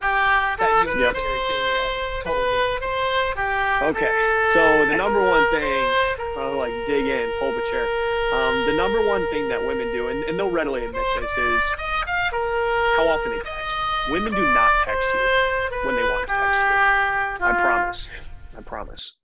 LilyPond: \new Staff \with { instrumentName = "oboe" } { \time 4/4 \tempo 4 = 107 g'4 a'8 b'8 c''2 | b'4 c''4 g'4 a'4~ | a'4 ais'4 c''4 ais'4~ | ais'1~ |
ais'2.~ ais'8 c''8 | d''4 dis''8 f''8 ais'2 | dis''4. d''4 c''4. | b'4 g'2 f'4 | }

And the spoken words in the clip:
that you would yep. consider being uh, total games? Okay, so the number one thing, I'll like dig in, pull up a chair. Um, the number one thing that women do, and, and they'll readily admit this, is how often they text. Women do not text you when they want to text you. I promise. I promise.